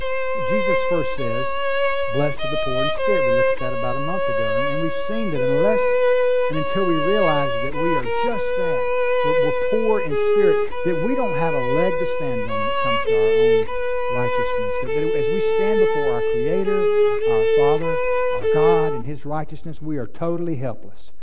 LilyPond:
\new Staff \with { instrumentName = "violin" } { \time 4/4 \tempo 4 = 101 c''2 cis''2 | dis''4 c''4 cis''2~ | cis''4 b'2 cis''4~ | cis''4 b'8 ais'8 b'2~ |
b'4 gis'4 b'2~ | b'4 cis''4 a'4 b'4~ | b'4 a'2. | gis'4 a'4 b'4 a'4 | }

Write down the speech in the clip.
Jesus first says, Blessed are the poor in spirit. We looked at that about a month ago. And we've seen that unless and until we realize that we are just that, we're, we're poor in spirit, that we don't have a leg to stand on when it comes to our own righteousness. That, that as we stand before our Creator, our Father, our God, and His righteousness, we are totally helpless.